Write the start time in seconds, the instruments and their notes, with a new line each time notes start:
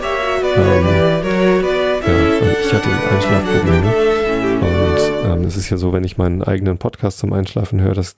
0.00 cello A#3, viola G4, violin C#5 E5
0.22 viola F#4
0.41 cello B3, violin B4 D5
0.62 violin C#5
0.81 cello E3, viola G4, violin D5
1.20 cello F#3, viola F#4, violin A#4 C#5
1.60 cello B3, violin B4 D5
2.01 cello C#4, viola E4, violin A4 E5
2.42 viola D4, cello D4, violin F#5
2.62 cello C#4
2.82 cello B3, violin B4
3.01 cello A3
3.22 cello G3, violin E5
3.42 cello F#3, violin A4 F#5
3.61 cello E3, violin G4 E5
3.71 violin G5
3.83 cello A3, violin A4 E5
4.24 cello A2, viola C#4
4.41 violin G4
4.61 cello D3, viola A3, violin F#4 D5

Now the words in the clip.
Ähm, ja, also ich hatte Einschlafprobleme. Und ähm, es ist ja so, wenn ich meinen eigenen Podcast zum Einschlafen höre, das,